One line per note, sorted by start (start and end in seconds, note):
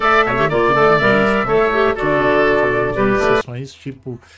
0.00 0.47 A3
0.00 0.35 A4
0.00 0.25 D5
0.00 0.51 E5
0.26 0.49 C#5
0.37 0.49 G4
0.49 0.74 A#3
0.49 0.73 F4
0.49 1.47 D5
0.49 0.98 D5
0.73 0.99 A3
0.73 0.98 A4
0.98 1.45 G3
0.98 1.47 A#4
0.98 1.96 E5
1.45 1.94 A3
1.45 1.71 A4
1.45 1.94 C#5
1.72 1.96 G4
1.94 2.94 F#4
1.94 2.93 A4
1.94 3.41 D5
2.01 2.97 D3
2.94 3.19 G3
2.94 3.41 G4
2.94 3.41 B4
3.19 3.41 A3